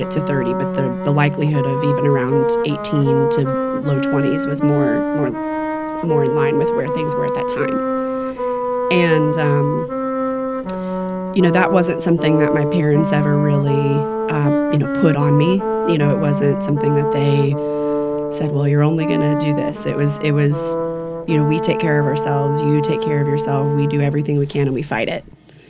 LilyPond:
\new Staff \with { instrumentName = "bassoon" } { \time 4/4 \tempo 4 = 79 fis2 b4 ais8 gis8 | ais8 c'8 cis'4 d'4 dis'4 | ais4 b4 c'4 b4~ | b4 c'4 fis4 e4 |
d4 g4 a4 d'8 cis'8 | b8 a8 g4 a4 d4~ | d4 d'4 gis4 e4 | a1 | }